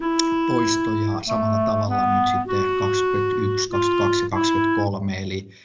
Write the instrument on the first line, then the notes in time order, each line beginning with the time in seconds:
clarinet
0.00 E4
1.26 A3
1.87 B3
2.45 F#4
3.69 F4
4.31 E4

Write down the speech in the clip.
poistoja samalla tavalla nyt sitten 21, 22 ja 23, eli